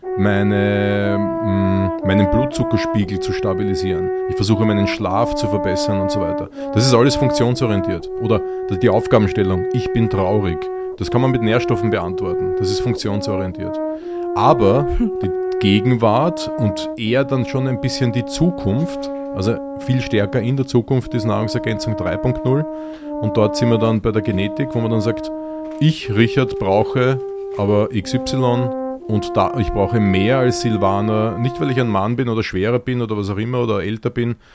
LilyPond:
\new Staff \with { instrumentName = "horn" } { \time 4/4 \tempo 4 = 60 fis'4 e'4 d'8 e'8 fis'4~ | fis'8 e'8 d'4. cis'8 d'8 e'8 | fis'2. f'4 | fis'4 cis'8 dis'8 f'4 fis'4 |
dis'4 cis'2.~ | cis'4 dis'2 d'4 | dis'2 g'2 | c'4 f'2. | }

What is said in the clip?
meine, mm, meinen Blutzuckerspiegel zu stabilisieren. Ich versuche meinen Schlaf zu verbessern und so weiter. Das ist alles funktionsorientiert. Oder die Aufgabenstellung, ich bin traurig. Das kann man mit Nährstoffen beantworten. Das ist funktionsorientiert. Aber die Gegenwart und eher dann schon ein bisschen die Zukunft, also viel stärker in der Zukunft ist Nahrungsergänzung 3.0. Und dort sind wir dann bei der Genetik, wo man dann sagt, ich, Richard, brauche aber XY und da, ich brauche mehr als Silvaner, nicht weil ich ein Mann bin oder schwerer bin oder was auch immer oder älter bin,